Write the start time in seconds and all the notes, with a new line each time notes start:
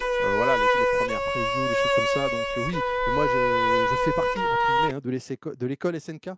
0.00 B4
1.08 C#5
2.72 B4
4.35 A#4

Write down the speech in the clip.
Euh, voilà, les, les premières previews, les choses comme ça. Donc euh, oui, et moi, je, je fais partie, entre guillemets, hein, de l'école SNK.